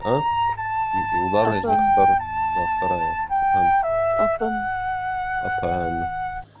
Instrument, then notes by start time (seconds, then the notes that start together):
flute
0.00 A#5
0.56 A5
1.66 G5
2.19 A5
3.29 G5
3.83 E5
4.38 F#5